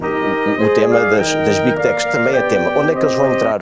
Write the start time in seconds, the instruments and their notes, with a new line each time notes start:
0.00 tuba D#4, trombone G4, horn A#4, trumpet D#5
0.57 tuba G#3, trombone G#4, horn C5
0.86 horn D5, trumpet F5
1.18 tuba D#3, trombone A#4, horn D#5, trumpet G5
1.76 tuba A#3, horn D5, trumpet F5
2.33 tuba B3, trombone G4, trumpet G5
2.91 tuba C4, horn C5, trumpet D#5